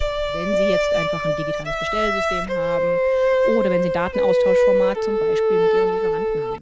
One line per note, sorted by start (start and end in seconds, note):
0.00 1.64 D5
1.64 2.47 E5
2.48 4.12 C5
4.12 4.94 B4
4.94 6.58 A4